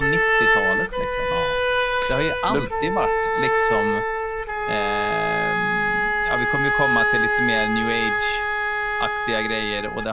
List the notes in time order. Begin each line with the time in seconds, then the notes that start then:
0.00 A4
0.92 B4
2.70 A4
4.46 G#4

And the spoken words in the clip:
90-talet liksom. Ja. Det har ju alltid varit liksom... Eh, ja, vi kommer ju komma till lite mer new age-aktiga grejer och det